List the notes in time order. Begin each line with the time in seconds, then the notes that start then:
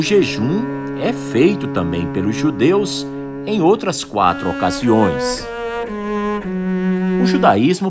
0.00 C#3
4.27 C#4
4.84 B3
5.38 A#3
5.87 G#3
6.43 F#3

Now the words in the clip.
jejum é feito também pelos judeus em outras quatro ocasiões. O judaísmo